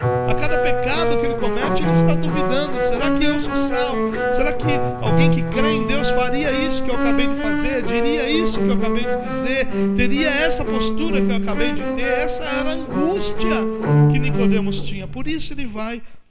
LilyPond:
\new Staff \with { instrumentName = "double bass" } { \time 4/4 \tempo 4 = 130 b,4 b4 ais4 gis8 fis8 | e4 fis4 b8 cis'8 d'8 cis'8 | b8 a8 b4 b,4 e4 | a4 b4 c'4 cis'4 |
d'4 ais4 a8 g8 a8 b8 | c'4 g4 c'8 b8 a4 | g4 d'8 c'8 b4 c'4 | fis8 gis8 a4 d4 g4 | }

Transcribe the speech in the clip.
A cada pecado que ele comete, ele está duvidando: será que eu sou salvo? Será que alguém que crê em Deus faria isso que eu acabei de fazer? Diria isso que eu acabei de dizer? Teria essa postura que eu acabei de ter? Essa era a angústia que Nicodemos tinha. Por isso ele vai